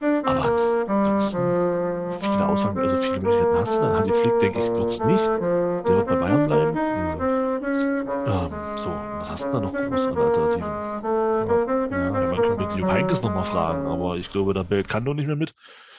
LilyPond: \new Staff \with { instrumentName = "bassoon" } { \time 4/4 \tempo 4 = 136 d'8 c'8 ais4 g4 f4~ | f4 g4~ g16 c'4 ais8.~ | ais16 a4 ais4 ais,4 a8.~ | a16 f4 ais8 c'8 d'8 ais8 dis'8.~ |
dis'16 c'4 cis'4 cis4 gis8.~ | gis4~ gis16 cis8. cis'8 c'8 ais4 | gis4 a4 ais8 c'8 cis'8 c'8 | ais8 gis8 fis4 gis4 cis4 | }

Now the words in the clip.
aber ansonsten viele Auswahl, also viele Möglichkeiten hast du. Dann Hansi Flick, denke ich, wird es nicht. Der wird bei Bayern bleiben. Mhm. Ähm, so, was hast du da noch groß an Alternativen? Ja, ja, ja man könnte Jupp Heynckes noch mal fragen, aber ich glaube, da Belt kann doch nicht mehr mit.